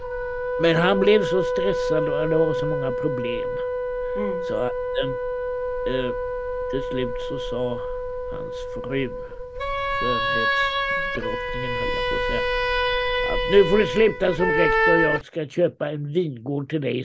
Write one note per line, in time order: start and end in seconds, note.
0.00 9.59 B4
9.59 11.19 C#5
11.21 14.38 B4
14.38 15.18 A4